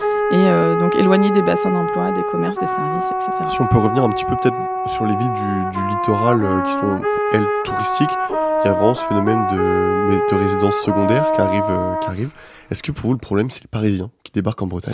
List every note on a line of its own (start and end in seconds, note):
0.00 2.55 G#4
2.55 5.74 F#4
5.74 6.38 F4
6.39 7.01 C#4
7.01 7.65 G#4
7.66 8.30 F#4
8.32 8.95 D#4
8.95 9.26 E4
9.26 9.56 F#4
9.56 10.84 G#4
10.86 12.14 D#4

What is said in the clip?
et euh, donc éloignées des bassins d'emploi, des commerces, des services, etc. Si on peut revenir un petit peu peut-être sur les villes du, littoral euh, qui sont, elles, touristiques, il y a vraiment ce phénomène de, de résidence secondaire qui arrive. qui arrive. Est-ce que pour vous, le problème, c'est les Parisiens qui débarquent en Bretagne?